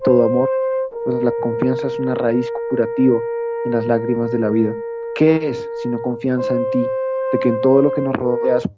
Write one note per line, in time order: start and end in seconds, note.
0.00 0.91 C5
0.91 6.35 A#4
6.35 8.17 C5
8.20 8.64 A#4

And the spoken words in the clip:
todo amor, pues la confianza es una raíz curativa en las lágrimas de la vida. ¿Qué es sino confianza en ti, de que en todo lo que nos rodea has